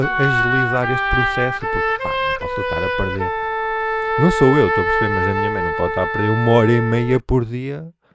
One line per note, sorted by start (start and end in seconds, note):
0.01 0.80 F#4
0.80 1.60 G4
1.61 1.99 A4
1.99 2.39 C5
2.40 3.19 B4
3.19 7.19 A4